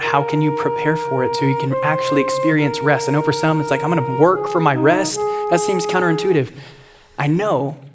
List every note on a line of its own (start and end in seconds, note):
0.00 1.69 A#4
1.69 2.55 C5
2.55 4.27 A#4
4.29 4.71 G#4
4.71 5.12 D#4
5.12 6.41 G#4